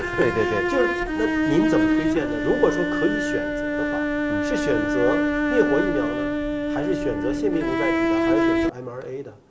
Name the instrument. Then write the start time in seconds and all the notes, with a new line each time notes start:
cello
0.00 F4
1.06 D#4
2.18 D4
7.61 E4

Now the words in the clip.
对对对， 就是那您怎么推荐呢？如果说可以选择的话，嗯是选择灭活疫苗呢，还是选择腺病毒载体的，还是选择 mRNA 的？